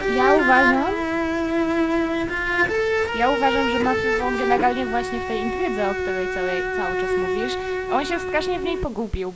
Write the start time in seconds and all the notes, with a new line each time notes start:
0.00 G4
0.38 F4
0.74 E4
2.29 F4
2.68 A4
3.06 A#4
3.84 A4
4.20 G4
4.62 F#4